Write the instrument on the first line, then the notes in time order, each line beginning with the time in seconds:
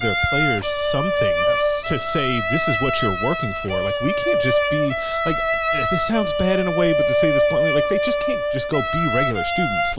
violin
0.00 F5
0.62 D5
1.83 E5
3.69 D5
4.89 E5
6.12 D5
8.72 E5
9.34 F5